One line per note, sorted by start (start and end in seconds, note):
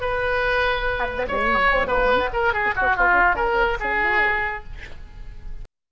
0.00 1.26 B4
1.27 1.87 C#5
1.87 2.29 B4
2.33 2.53 A#4
2.53 2.74 G#4
2.75 2.96 F#4
2.96 3.35 F4
3.35 3.77 A#4
3.80 4.63 G#4